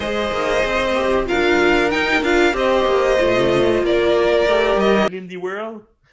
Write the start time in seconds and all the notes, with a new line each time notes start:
0.00 G#3 G#4 C5 D#5
0.31 A#3
0.64 C4
0.94 G4
1.26 D4 F4 A#4 F5
1.90 D#4 G5
2.21 D4 F4 F5
2.52 C4 G4 C5 D#5
2.85 A#3
3.19 A3 F4
3.82 A#3 A#4 D5
4.46 A3 G4
4.76 G3 D#5